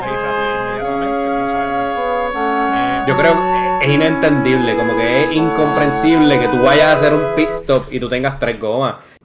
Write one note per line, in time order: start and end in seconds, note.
0.00 0.80 G#3
0.00 2.31 G#4
0.00 0.76 C5
0.00 0.78 G#5
0.78 1.94 C#4
0.78 4.58 C#5
0.78 2.30 F5
1.94 2.32 B3
2.31 2.68 A3
2.31 3.07 C#4
2.31 3.06 F#5
2.68 3.06 G#3
3.06 3.83 F#3
3.06 3.81 F#4
3.06 3.82 A5
3.81 4.59 C#4
3.81 6.09 E4
3.81 5.34 G#5
4.58 5.34 B3
4.58 5.34 G#4
5.34 6.10 A3
5.34 6.08 C#5
5.34 6.66 F#5
6.08 6.85 B3
6.08 6.86 D#4
6.08 7.60 B4
6.66 7.60 E5
6.85 7.61 E3
6.85 7.62 G#4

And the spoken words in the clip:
ahí rápido, inmediatamente. No sabemos eso. Eh, Yo creo que es inentendible, como que es incomprensible que tú vayas a hacer un pit stop y tú tengas tres gomas.